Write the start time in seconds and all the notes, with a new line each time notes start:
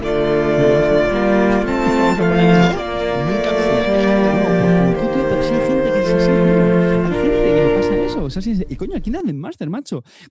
0.00 D3 A3 F4 D5
1.09 G3 A#3
1.62 A3 C4 A5
2.17 F3 A3 F5
2.71 A#3 D5
2.78 A#3
3.30 A3
3.85 G3 G4
4.39 F3
4.95 D#3 C5
6.00 F3 A3 F4
7.09 A#2 D4 A#4